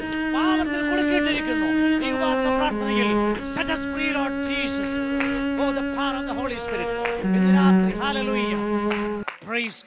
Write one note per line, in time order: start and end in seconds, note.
0.00 0.65 D#4
0.65 1.33 D4
1.36 2.01 D#4
2.01 2.68 C4
2.69 3.36 G#3
3.37 6.51 C#4
6.51 7.19 A#3
7.23 7.90 F#3
7.92 9.23 G#3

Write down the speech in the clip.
പാപത്തിൽ കുടുക്കിയിട്ടിരിക്കുന്നു. ഈ ഉപവാസ പ്രാർത്ഥനയിൽ set free Lord Jesus oh the power of Holy Spirit ഇന്ന് രാത്രി ഹാലലൂയ്യ പ്രൈസ്